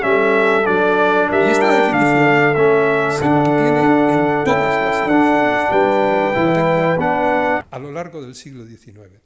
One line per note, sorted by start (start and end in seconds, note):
0.00 0.66 G3
0.00 0.63 C#4
0.00 0.66 E5
0.07 1.29 A4
0.65 1.30 F#3
0.65 2.54 D4
0.65 1.29 D5
1.29 1.92 G3
1.29 1.92 A#4
1.29 1.61 E5
1.61 1.93 G5
1.92 2.55 D3
1.92 5.71 A4
1.92 2.54 F5
2.54 3.18 A3
2.54 3.20 C#4
2.54 3.17 E5
3.20 3.80 D3
3.20 4.46 D4
3.20 4.45 F#5
3.80 4.43 D4
4.45 5.05 C#4
4.45 5.09 E4
4.45 5.08 G5
5.05 5.68 D4
5.05 6.33 D4
5.05 5.71 F#5
5.71 6.35 G3
5.71 7.60 B4
5.71 6.97 G5
6.33 6.97 E3
6.33 6.96 E4
6.97 7.60 B3
6.97 7.61 D4
6.97 7.61 F#5